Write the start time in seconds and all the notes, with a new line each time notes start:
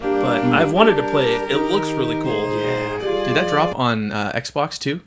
0.00 G3 A#3 D4 G4
0.73 D4 G4 A#4
1.50 D#3 D#4
2.23 G#3 G#4 C5
3.00 G3 F4 D5
3.36 F3